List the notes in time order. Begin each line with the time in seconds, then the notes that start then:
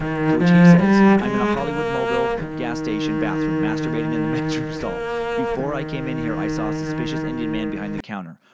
0.00 D#3
0.40 F3
0.79 G3
1.20 G#3
1.57 A#3
2.40 D#3
4.81 A#3
5.59 D#3